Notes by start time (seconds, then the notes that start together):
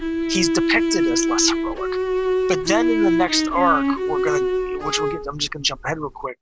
0.00 E4
1.77 F#4
2.66 E4
3.27 D#4
3.54 C#4
3.96 F#4
4.80 G#4